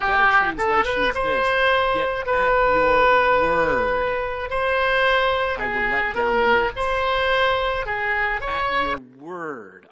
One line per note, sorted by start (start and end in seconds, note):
0.00 0.52 G4
0.57 0.85 A4
0.85 1.13 B4
1.14 2.26 C5
2.26 4.49 B4
4.49 5.58 C5
5.58 6.14 G#4
6.14 6.70 A#4
6.75 7.86 C5
7.86 8.40 G#4
8.40 8.96 C#5